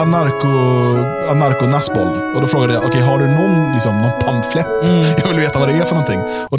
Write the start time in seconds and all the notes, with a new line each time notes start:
0.00 C#3 E4 G#4 C#5
0.92 C#4 G#4 C#5 E5
1.85 D#4 F#4 F#5
2.31 B4
2.79 E4 G#5
3.25 D#4
3.71 C#4 C#5
4.15 B3
4.63 A3 F#5
5.56 B3 D#4 B4
6.03 A4